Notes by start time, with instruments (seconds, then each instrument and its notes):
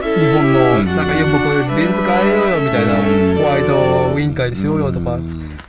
0.00 cello C#4, viola E4, violin A4 E5
0.42 violin G4
0.84 cello D4, viola D4, violin F#4 F#5
1.67 cello G3, violin B4 E5
2.52 cello A3, viola C#4, violin A4
3.35 cello D3, viola F#4, violin D5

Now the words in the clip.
日本の、うん。なんかいやもうこれレンズ変えようよみたいな、うん。ホワイトウインカーにしようよとか、いうん。